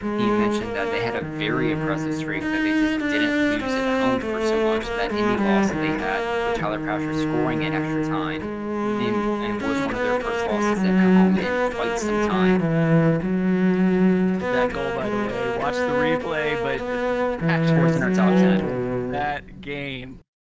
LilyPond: \new Staff \with { instrumentName = "cello" } { \time 4/4 \tempo 4 = 100 gis4 ais4 dis2 | dis'4 d'4 c'4 a4 | ais8 gis8 g8 dis8 ais4 dis4~ | dis2 gis2 |
cis'8 b8 ais8 gis8 fis4 b8 ais8 | gis8 fis8 e4 fis2 | b8 ais8 gis8 ais8 b4 ais4 | b4 e4 fis4 b,4 | }